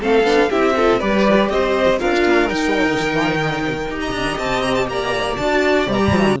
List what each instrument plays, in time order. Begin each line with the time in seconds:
0.00 cello A3, viola C4, violin A4 F5
0.23 cello B3, viola D4
0.49 cello C4, viola E4, violin G4 E5
0.76 viola F4, violin A4
0.99 cello G3, viola G4, violin B4 D5
1.49 cello C4, violin C5 D#5
1.98 cello D4, viola F4, violin A#4 F5
2.48 viola D#4, cello D#4, violin G5
2.99 cello D#3
3.88 cello D#4, viola G4
4.00 violin D#5 A#5
4.11 cello D4
4.38 cello C4, violin A5
4.62 violin A#5
4.74 violin A5
4.87 cello A#3, violin D5 A#5
5.36 cello D4, viola F#4, violin A5
5.85 cello G3, viola G4
5.92 violin A#5
6.15 viola F#4